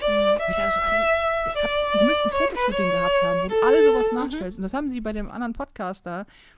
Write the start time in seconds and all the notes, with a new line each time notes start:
0.00 D5
0.39 E5
1.55 D5
2.31 C#5
2.55 B4
2.71 C#5
3.48 A4